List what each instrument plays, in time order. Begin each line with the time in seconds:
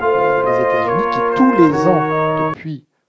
0.00 tuba A3, trombone F4, horn C5, trumpet F5
0.45 trumpet D#5
0.83 tuba A#3, horn A#4, trumpet C#5
1.30 trumpet C5
1.70 tuba D#3, trombone F#4, trumpet C#5
2.10 trombone D#4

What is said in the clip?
euh, les États-Unis qui, tous les ans, depuis